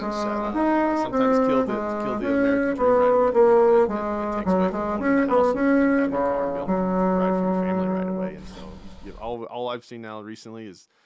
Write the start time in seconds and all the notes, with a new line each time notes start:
0.00 G#3
0.53 D#4
1.11 C4
1.66 G#3
2.21 C#4
2.77 B3
3.33 A#3
3.87 G#3
4.44 F#3
4.71 G#3
4.99 C#4
5.28 B3
5.53 C#4
6.10 C#3
6.66 F#3